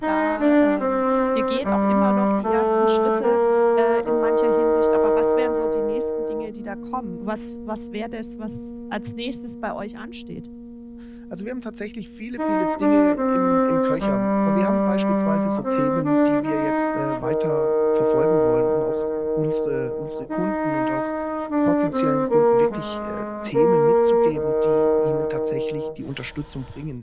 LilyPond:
\new Staff \with { instrumentName = "bassoon" } { \time 4/4 \tempo 4 = 74 dis'8 d'8 c'4 g4 a4 | ais4 dis2. | ais1~ | ais2.~ ais16 dis'8 d'16~ |
d'16 c'4 g2 c'8 d'16~ | d'16 dis'4 dis2~ dis8.~ | dis4 dis'4. d'8 c'8 ais8 | gis4 ais4 dis2 | }